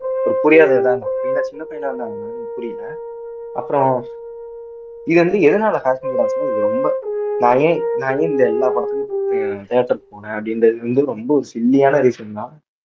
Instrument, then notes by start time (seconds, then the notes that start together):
horn
0.00 C5
0.49 G4
1.02 C5
1.53 A#4
6.01 C5
7.03 G#4
7.57 A#4
8.06 G#4
9.08 G4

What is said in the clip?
ஒரு புரியாததான் தான் ஏன்னா சின்ன பையனா இருந்தாங்க எனக்கு புரியல. அப்புறம் இது வந்து எதனால ஃபேசினேட் ஆச்சுன்னா இது ரொம்ப நான் ஏன் நான் ஏன் இந்த எல்லா படத்துக்கும் தேட்டருக்கு போனேன் அப்படின்றது வந்து ரொம்ப ஒரு சில்லியான ரீசன் தான்.